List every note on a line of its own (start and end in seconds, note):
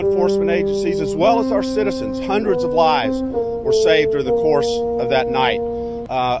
0.00 1.19 G3
1.19 2.40 C4
2.44 3.02 B3
3.02 3.32 C4
3.33 3.63 A#3
3.63 4.24 A3
4.26 6.06 A#3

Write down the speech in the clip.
enforcement agencies, as well as our citizens. Hundreds of lives were saved during the course of that night. Uh,